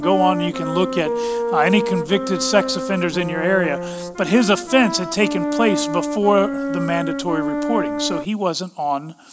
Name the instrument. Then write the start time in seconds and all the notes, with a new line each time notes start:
bassoon
0.00 D4
0.52 C4
1.03 A#3
2.07 C4
3.12 F3
4.13 F4
4.66 E4
5.18 D4
6.20 C#4
7.26 D4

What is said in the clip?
go on and you can look at uh, any convicted sex offenders in your area. But his offense had taken place before the mandatory reporting, so he wasn't on